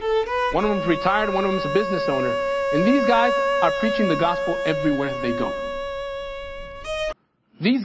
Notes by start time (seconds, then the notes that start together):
0.00 A4
0.26 B4
0.58 C#5
6.84 D#5